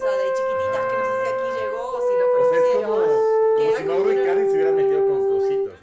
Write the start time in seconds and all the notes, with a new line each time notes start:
0.00 C5
1.91 B4
2.84 A4
3.81 G4